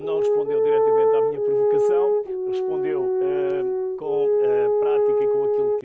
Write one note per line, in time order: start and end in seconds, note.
0.00 0.44 G#4
0.44 1.33 A4
1.33 2.23 G#4
2.25 4.03 F#4
4.03 5.81 G#4